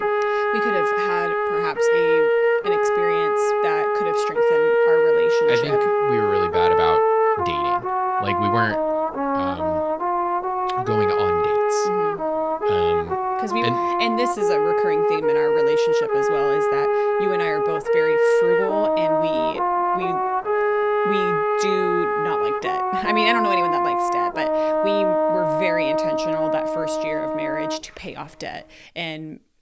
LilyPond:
\new Staff \with { instrumentName = "trombone" } { \time 4/4 \tempo 4 = 69 gis'2 ais'4 gis'4~ | gis'4 ais'4. gis'4 a'8~ | a'8 f'8 fis'8 f'8 dis'8 cis'8 dis'8 f'8 | fis'8 gis'4. dis'8 gis'8 fis'8 f'8~ |
f'8 gis'4 ais'4 gis'4.~ | gis'8 ais'4 dis'4 f'8 fis'8 gis'8~ | gis'2 fis'8 f'4. | dis'1 | }